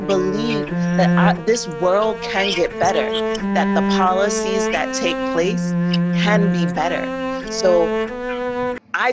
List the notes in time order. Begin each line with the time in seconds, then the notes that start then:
0.00 D3
0.70 F3
1.36 A#3
2.71 A3
3.40 G3
4.08 A3
4.74 C4
5.42 F3
6.75 C4
7.43 A3
8.08 B3